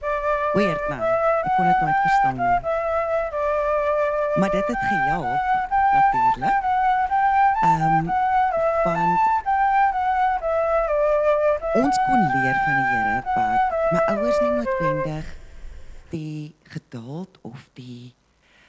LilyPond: \new Staff \with { instrumentName = "flute" } { \time 4/4 \tempo 4 = 127 d''2 e''4 fis''4 | g''4 f''8 e''4. d''4~ | d''2 g''4 fis''4 | g''4 a''8 g''8 fis''4 g''4 |
a''8 g''8 fis''4 e''4 a''4 | g''4 fis''4 e''4 d''4~ | d''8 e''8 fis''4 g''2 | fis''4 e''4 d''4 c''4 | }